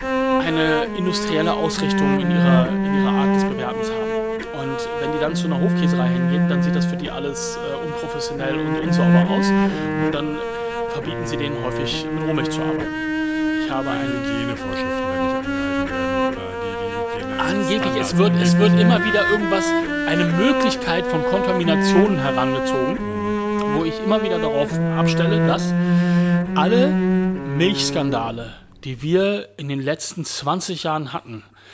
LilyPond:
\new Staff \with { instrumentName = "cello" } { \time 4/4 \tempo 4 = 68 c'8 ais8 gis4 g8 f8 g4 | a4 ais4 f2 | ais4. dis8 f8 g8 dis8 ais8~ | ais8 ais,4 dis4 dis'4 cis'8~ |
cis'8 c'4 cis'8 c'8 ais4 c'8~ | c'8 f4 f'8 e'8 d'8 c'8 b8~ | b8 g8 c'4 gis4 a4 | e4 f4 fis4 cis4 | }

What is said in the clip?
eine industrielle Ausrichtung in ihrer, in ihrer Art des Bewertens haben. Und wenn die dann zu einer Hofkäserei hingehen, dann sieht das für die alles äh, unprofessionell und unsauber aus. Mhm. Und dann verbieten sie denen häufig mit Rohmilch zu arbeiten. Ich habe Weil die Hygienevorschriften dann nicht eingehalten werden oder die, die Hygiene. Angeblich, es wird, angeblich es wird immer wieder irgendwas, eine Möglichkeit von Kontaminationen herangezogen, mhm. wo ich immer wieder darauf abstelle, dass alle Milchskandale, die wir in den letzten 20 Jahren hatten,